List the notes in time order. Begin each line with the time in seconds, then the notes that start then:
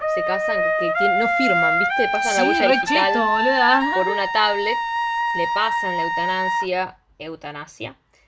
0.00 D#5
0.94 F5
1.89 G5
2.86 A5
3.80 A#5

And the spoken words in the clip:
Se casan, que no firman, ¿viste? Pasan la huella digital. cheto, por una tablet, le pasan la eutanasia, eutanasia,